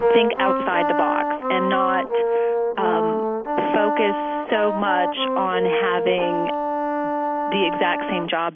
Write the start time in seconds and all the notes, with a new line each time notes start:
0.00 A#3
0.36 C4
0.72 D4
1.39 C4
2.08 A#3
2.75 A3
3.44 D4
4.49 D#4
4.83 D4
5.15 C4
5.49 A#3
6.20 D4